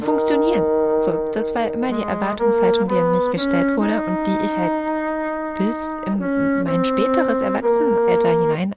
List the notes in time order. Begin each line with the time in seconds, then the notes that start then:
0.00 D#3
1.89 G#3
2.38 A#3
2.87 B3
3.35 C#4
3.79 D#4
6.19 C#4
6.65 C4
7.61 A#3